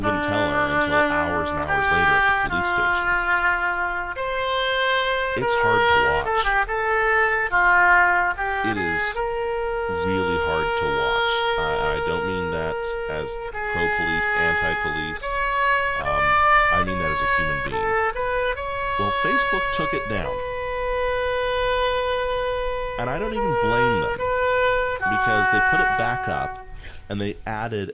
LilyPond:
\new Staff \with { instrumentName = "oboe" } { \time 4/4 \tempo 4 = 72 d'2 g'4 f'4~ | f'4 c''4. ais'4 a'16 g'16 | a'4 f'4 g'8 gis'8 ais'4~ | ais'1~ |
ais'16 gis'2 cis''4 d''8.~ | d''16 cis''4 a'8 b'8 cis''4.~ cis''16~ | cis''16 b'2.~ b'8. | ais'4 b'4 fis'2 | }